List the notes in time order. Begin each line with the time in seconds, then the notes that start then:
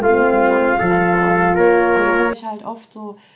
0.00 A3 F4 F5
0.06 C4
0.78 F3 F4 A4
1.55 A#3 A#4 C#5